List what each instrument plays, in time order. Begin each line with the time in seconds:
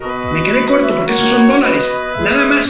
0.00 bassoon B2, clarinet F#4, oboe B4, flute D#5
0.53 bassoon B3
0.81 flute E5
1.06 bassoon A#3, oboe C#5, flute F#5
1.60 bassoon B3, oboe B4, flute D#5
2.13 bassoon G#3, clarinet G#4, flute E5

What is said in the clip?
me quedé corto porque esos son dólares. Nada más